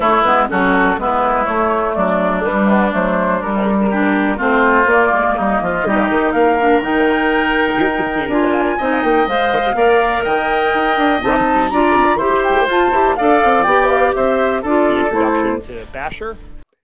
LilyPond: <<
  \new Staff \with { instrumentName = "flute" } { \time 4/4 \tempo 4 = 123 cis''8 b'8 a'4 b'4 cis''4 | d''4 b'4 c''4 ais'4~ | ais'4 c''4 d''4 dis''4~ | dis''4 f''4 g''2~ |
g''4 gis''4. g''8 f''4~ | f''4 g''2 a''4 | ais''4 c'''8 g''8 a''4 f''4 | g''8 f''8 e''4 d''4 c''4 | }
  \new Staff \with { instrumentName = "oboe" } { \time 4/4 e'4 fis'4 e'2 | d'1 | g'4 f'2 dis'8 f'8 | g'4 ais'2.~ |
ais'2 dis''2 | d''4 dis''2. | d''4 c''2 d''4~ | d''4 c''4 a'2 | }
  \new Staff \with { instrumentName = "clarinet" } { \time 4/4 a8 b8 cis'4 b4 a4~ | a4 g4 a4 g4 | d'4 c'4 ais2 | dis'4. d'8 dis'2~ |
dis'4 f'4 dis'4 c''4 | ais'2. dis'4 | f'4 g'4 f'8 g'8 a'4 | g'2 f'4 e'4 | }
  \new Staff \with { instrumentName = "bassoon" } { \time 4/4 a8 gis8 fis4 gis4 a4 | fis4 g4 fis4 g4~ | g4 a4 ais8 gis8 g8 f8 | g8 dis8 ais4 dis2 |
dis'4 d'4 c'8 ais8 gis4 | ais4 dis4 dis'8 d'8 c'4 | d'4 e'4 f'8 e'8 d'8 c'8 | b4 c'4 d'4 a4 | }
>>